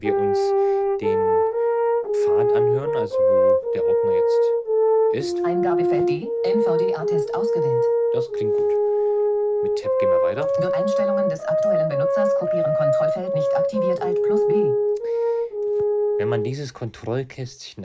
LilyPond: \new Staff \with { instrumentName = "horn" } { \time 4/4 \tempo 4 = 116 g'2 a'4 ais'4 | gis'4. ais'8 c''4 ais'4~ | ais'4 a'4 f'2 | ais'4. gis'8 ais'2 |
gis'2. c''4 | cis''2 dis''4 cis''4 | dis''4. cis''4 c''8 gis'4~ | gis'4 ais'4 gis'2 | }